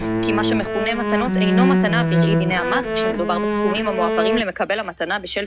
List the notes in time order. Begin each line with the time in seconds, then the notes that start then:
0.00 A2
0.63 A3
0.94 G#3
1.26 F#3
1.86 E3
2.55 B3
2.83 A3
3.14 G#3
3.78 A3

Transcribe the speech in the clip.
כי מה שמכונה מתנות אינו מתנה בראי דיני המס, כשמדובר בסכומים המועברים למקבל המתנה בשל